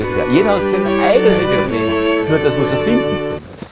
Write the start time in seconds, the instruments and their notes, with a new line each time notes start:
0.00 cello B3, viola D4, violin F#4 B4
0.30 cello A3
0.57 cello G3, violin G4
0.85 viola E4, violin C#5
1.11 cello F#3, viola F#4, violin A4 D5
1.41 cello G3, violin B4
1.68 cello A3, viola E4, violin A4 C#5
2.26 cello D3, viola F#4, violin D5